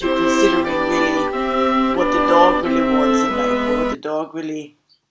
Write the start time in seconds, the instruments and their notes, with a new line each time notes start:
0.01 bassoon C4, viola E4, violin G4, oboe C5
0.64 bassoon B3, viola D4, oboe D5
1.31 bassoon C4, viola C4, oboe E5
1.96 bassoon B3, viola D4, oboe D5
2.63 bassoon C4, viola C4, oboe E5
2.98 violin A4
3.28 bassoon G#3, viola B3, violin B4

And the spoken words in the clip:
you're considering really what the dog really wants in life or what the dog really.